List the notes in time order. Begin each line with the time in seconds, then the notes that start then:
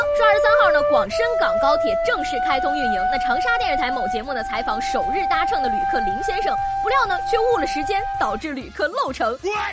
0.00 D5
1.10 E5
2.11 F#5
4.20 G5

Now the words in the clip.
说二十三号呢，广深港高铁正式开通运营。那长沙电视台某节目呢，采访首日搭乘的旅客林先生，不料呢却误了时间，导致旅客漏乘。